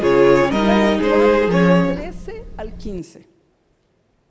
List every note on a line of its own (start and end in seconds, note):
0.00 0.49 C#3
0.00 0.49 F4
0.00 0.48 G#4
0.00 0.51 C#5
0.51 0.99 G3
0.51 1.48 D#4
0.51 0.98 A#4
0.51 0.99 D#5
0.98 1.47 G#3
0.98 1.94 G#4
0.98 1.50 C5
1.47 1.95 F3
1.47 1.98 C#4
1.47 1.99 C#5